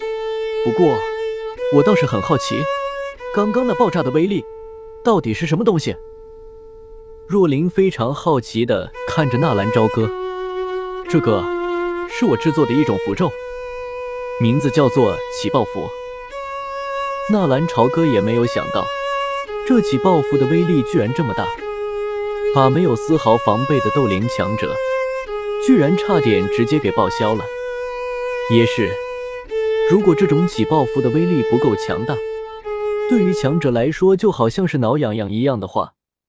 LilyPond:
\new Staff \with { instrumentName = "violin" } { \time 4/4 \tempo 4 = 57 a'4. b'8 cis''4 b'4 | a'1~ | a'8 b'4 fis'4 f'4 ais'8~ | ais'8 b'2. cis''8~ |
cis''8 b'4 cis''4 gis'4. | ais'8 gis'4. cis''4 c''4 | gis'4. ais'8 b'2 | a'8 gis'8 a'2 gis'4 | }